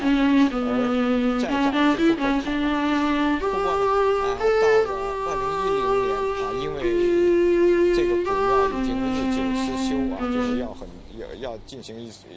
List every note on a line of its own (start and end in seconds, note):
0.00 0.48 C#4
0.50 1.47 B3
1.48 1.72 C#4
1.72 1.96 D4
1.97 2.17 E4
2.17 2.41 C#4
2.45 3.40 D4
3.40 4.37 G4
4.39 4.85 A4
4.85 6.78 G4
6.82 8.25 F4
8.25 8.70 G4
8.70 10.15 C4
10.19 10.67 B3